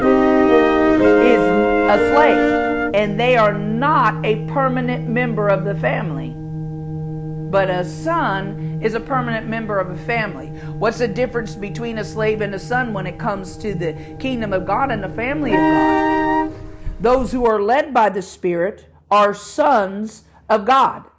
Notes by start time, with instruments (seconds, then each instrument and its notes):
0.00 tuba C4, cello D#4, saxophone G4, trumpet D#5
0.48 tuba A#3
0.98 tuba G#3, saxophone C5, trumpet F5
1.92 tuba A#3, cello D4, saxophone A#4
2.89 tuba D#3, cello D#4, trumpet G5
15.49 tuba D#4, cello G4, trumpet A#5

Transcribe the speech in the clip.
is a slave and they are not a permanent member of the family but a son is a permanent member of a family. What's the difference between a slave and a son when it comes to the kingdom of God and the family of God? Those who are led by the Spirit are sons of God.